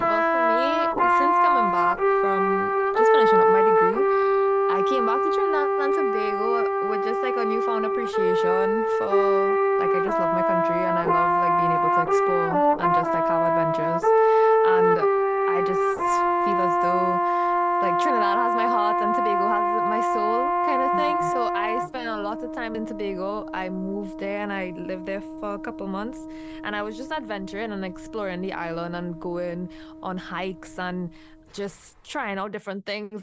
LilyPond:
\new Staff \with { instrumentName = "trombone" } { \time 4/4 \tempo 4 = 61 e'4 f'4 g'4 a'4 | g'1~ | g'16 a'4 g'4 e'4 f'8.~ | f'16 g'8 d'16 f'16 e'4 a'4 g'8.~ |
g'16 f'2.~ f'8.~ | f'2~ f'16 dis'4.~ dis'16~ | dis'1~ | dis'1 | }